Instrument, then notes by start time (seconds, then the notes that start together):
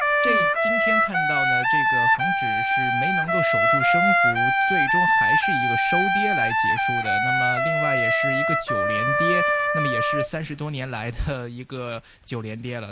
trumpet
0.00 D5
0.55 E5
1.13 F#5
1.63 A5
2.19 G5
3.27 E5
3.80 F5
4.35 G5
4.87 A5
5.42 G5
6.49 A5
6.77 G5
7.04 F#5
7.56 E5
8.67 D5